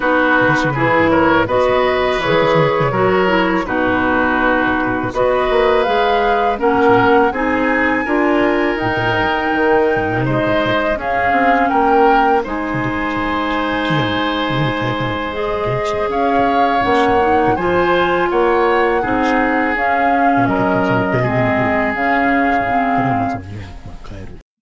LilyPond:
<<
  \new Staff \with { instrumentName = "flute" } { \time 4/4 \tempo 4 = 82 b'4. cis''8 dis''4 cis''4~ | cis''4 b'2 dis''4 | f''4 fis''4 gis''2 | g''2 dis''4 f''4 |
g''4 gis''2.~ | gis''4 dis''4 f''4 fis''4 | gis''4 fis''2 f''4 | dis''2 f''2 | }
  \new Staff \with { instrumentName = "oboe" } { \time 4/4 fis'4 gis'8 ais'8 b'2 | ais'4 fis'2 b'4~ | b'4 ais'4 gis'4 ais'4~ | ais'2 c''4 gis'4 |
ais'4 c''2.~ | c''2 cis''2 | c''4 cis''4 gis'2 | ais'4 gis'2. | }
  \new Staff \with { instrumentName = "clarinet" } { \time 4/4 dis'4 e'4 fis'4 gis'4 | fis'8 e'8 dis'2 fis'4 | gis'4 cis'4 dis'4 f'4 | dis'2. cis'4~ |
cis'4 dis'2.~ | dis'4 gis'2 cis'8 dis'8 | f'2 dis'4 cis'4~ | cis'4 c'4 cis'4 c'4 | }
  \new Staff \with { instrumentName = "bassoon" } { \time 4/4 b4 e4 b4 e4 | fis4 b,2 b8 ais8 | gis4 ais4 c'4 d'4 | dis'4 dis4 gis4 cis'8 c'8 |
ais4 gis2.~ | gis2 cis'4 ais4 | f4 ais4 c'4 cis'4 | fis4 gis4 cis2 | }
>>